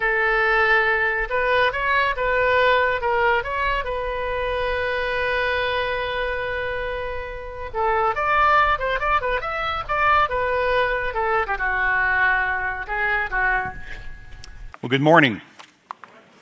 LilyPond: \new Staff \with { instrumentName = "oboe" } { \time 4/4 \tempo 4 = 140 a'2. b'4 | cis''4 b'2 ais'4 | cis''4 b'2.~ | b'1~ |
b'2 a'4 d''4~ | d''8 c''8 d''8 b'8 e''4 d''4 | b'2 a'8. g'16 fis'4~ | fis'2 gis'4 fis'4 | }